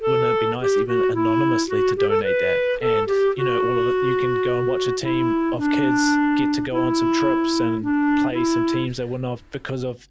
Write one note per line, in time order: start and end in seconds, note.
0.00 0.56 A4
0.61 0.85 G4
0.85 1.13 F#4
1.13 1.67 E4
1.67 1.94 F#4
1.96 2.08 G4
2.08 2.22 A4
2.23 2.79 B4
2.80 3.07 A4
3.07 3.34 G4
3.35 5.01 F#4
5.01 5.56 E4
5.56 6.67 D4
6.71 7.81 E4
7.81 8.31 D4
8.31 8.86 E4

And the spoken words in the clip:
Wouldn't it be nice, even anonymously, to donate that? And, you know, all of it, you can go and watch a team of kids get to go on some trips and play some teams they wouldn't have because of